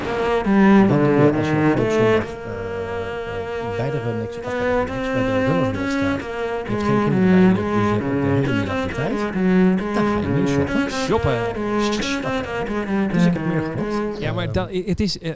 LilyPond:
\new Staff \with { instrumentName = "cello" } { \time 4/4 \tempo 4 = 135 ais4 g4 d4 dis4 | a4 ais2.~ | ais2 b4 c'4~ | c'4 cis'4 ais4 gis4 |
fis4 gis4 cis4 cis'8 c'8 | ais8 gis8 fis4 gis4 cis4 | cis'8 c'8 ais4 gis4 cis'8 c'8 | ais8 gis8 g8 f8 dis4 gis4 | }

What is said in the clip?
wat doe je als je op koopzondag bij de Runnix, of bij de Runnix, bij de Runners World staat? Je hebt geen kinderen bij je, dus je hebt ook de hele middag de tijd. Dan ga je meer shoppen. Shoppen. Shoppen. Dus ik heb meer gekocht. Ja, maar Ehm, dan, het is,